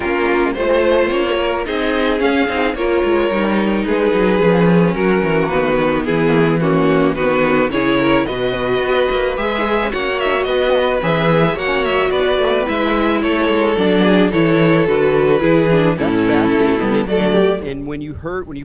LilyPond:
<<
  \new Staff \with { instrumentName = "violin" } { \time 4/4 \tempo 4 = 109 ais'4 c''4 cis''4 dis''4 | f''4 cis''2 b'4~ | b'4 ais'4 b'4 gis'4 | fis'4 b'4 cis''4 dis''4~ |
dis''4 e''4 fis''8 e''8 dis''4 | e''4 fis''8 e''8 d''4 e''4 | cis''4 d''4 cis''4 b'4~ | b'4 a'2 d''4 | }
  \new Staff \with { instrumentName = "violin" } { \time 4/4 f'4 c''4. ais'8 gis'4~ | gis'4 ais'2 gis'4~ | gis'4 fis'2 e'4 | cis'4 fis'4 gis'8 ais'8 b'4~ |
b'2 cis''4 b'4~ | b'4 cis''4 b'2 | a'4. gis'8 a'2 | gis'4 e'2 a'8 g'8 | }
  \new Staff \with { instrumentName = "viola" } { \time 4/4 cis'4 f'2 dis'4 | cis'8 dis'8 f'4 dis'2 | cis'2 b2 | ais4 b4 e'4 fis'4~ |
fis'4 gis'4 fis'2 | gis'4 fis'2 e'4~ | e'4 d'4 e'4 fis'4 | e'8 d'8 cis'4. b8 a4 | }
  \new Staff \with { instrumentName = "cello" } { \time 4/4 ais4 a4 ais4 c'4 | cis'8 c'8 ais8 gis8 g4 gis8 fis8 | f4 fis8 e8 dis4 e4~ | e4 dis4 cis4 b,4 |
b8 ais8 gis4 ais4 b4 | e4 ais4 b8 a8 gis4 | a8 gis8 fis4 e4 d4 | e4 a,4 a8 g8 fis4 | }
>>